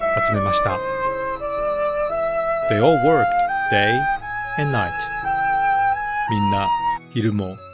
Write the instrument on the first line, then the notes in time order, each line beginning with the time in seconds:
flute
0.00 E5
0.35 D5
0.68 C5
1.39 D5
2.09 E5
2.79 F5
3.47 G5
4.21 G#5
5.24 G5
5.93 G#5
6.27 A#5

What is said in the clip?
集めました They all worked day and night. みんな昼も